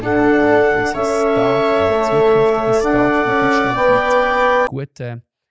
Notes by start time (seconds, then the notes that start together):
0.00 D4 A4 F#5
0.94 C#4 A4 C#5 E5
1.88 A3
2.81 D4 D5 F#5
3.25 C#4
3.75 B3 B4 G5